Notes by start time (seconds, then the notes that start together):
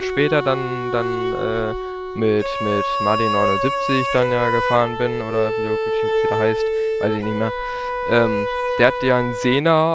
0.00 F#4
2.40 C#5
4.18 B4
4.79 A4
7.22 B4